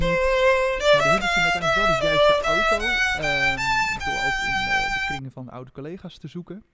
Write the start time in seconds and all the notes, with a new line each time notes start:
0.01 C5
0.80 D5
0.99 E5
1.21 F5
1.61 E5
2.00 D5
2.43 E5
2.79 F#5
3.22 G5
3.57 A5
4.00 G5